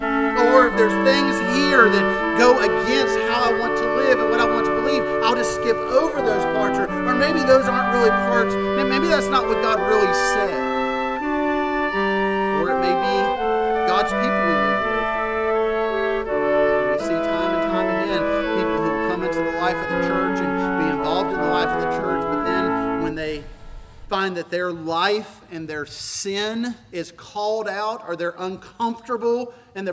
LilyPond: <<
  \new Staff \with { instrumentName = "flute" } { \time 4/4 \tempo 4 = 83 e''4 cis''4 d''2 | cis''4 d''2.~ | d''8 g'4 d''2~ d''8~ | d''4. g''4 a''4.~ |
a''8 ais''4 g''4 fis''4 e''8~ | e''2~ e''8 d''4 e''8~ | e''4 d''8 cis''4 b'4. | a'2 gis'4 a'4 | }
  \new Staff \with { instrumentName = "oboe" } { \time 4/4 a'1~ | a'1~ | a'8 g'4 a'4 g'4 b'8~ | b'4 c''8 d''4 e''4 d''8~ |
d''4. c''4. d''4~ | d''4. cis''4 a'4 b'8~ | b'8 a'8 b'4 a'8 gis'4.~ | gis'8 fis'8 e'8 fis'4 e'4. | }
  \new Staff \with { instrumentName = "clarinet" } { \time 4/4 cis'8 d'8 e'4 fis'4 e'8 fis'8 | g'8 a'16 g'16 fis'2.~ | fis'8 b8 c'8 d'8 c'8 b4 g'8~ | g'2.~ g'8 fis'8~ |
fis'8 g'2 a'4 b'8~ | b'8 a'4. g'8 fis'4 e'8~ | e'2.~ e'8 cis'8~ | cis'4. b4 cis'16 d'16 cis'4 | }
  \new Staff \with { instrumentName = "bassoon" } { \time 4/4 a4 g4 fis8 g8 a4~ | a4 d2.~ | d8 e4 fis4 g4.~ | g4 a8 b4 c'4 d'8~ |
d'8 g4 c'8 b8 a4 g8~ | g8 a2 d4 gis8~ | gis8 fis8 gis8 a4 e4 f8 | fis4 cis8 d8 e4 a,4 | }
>>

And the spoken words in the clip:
Or if there's things here that go against how I want to live and what I want to believe, I'll just skip over those parts. Or, or maybe those aren't really parts, maybe that's not what God really said. Or it may be God's people we move away from. And we see time and time again people who will come into the life of the church and be involved in the life of the church, but then when they find that their life and their sin is called out or they're uncomfortable in the